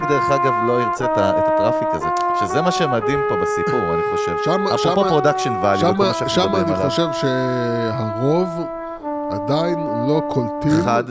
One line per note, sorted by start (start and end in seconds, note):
0.00 0.99 F4
1.01 2.00 D#4
2.00 2.49 F4
2.49 2.99 F#4
3.00 4.99 G#4
4.99 5.99 F#4
6.00 9.00 E4
9.00 11.00 D4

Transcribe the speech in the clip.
דרך אגב, לא ירצה את, ה traffic הזה? שזה מה שמדהים פה בסיפור, אני חושב. שם- אפרופו שם- production value, וכל מה שאנחנו שם מדברים אני עליו. חושב שהרוב עדיין לא קולטים חד